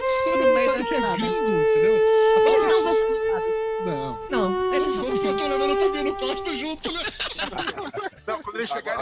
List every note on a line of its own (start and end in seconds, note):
0.00 0.78 C5
0.80 1.19 A#4
1.19 4.29 A4
4.29 5.05 F#4
5.05 6.61 G4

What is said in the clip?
Todo No mundo meio sabe da que é estrada. gringo, entendeu? Até Eles não vão ser roubados. Não. Não, eles não vão Eu ser tô levando o Taviano Costa junto, né? Não, quando eles chegarem.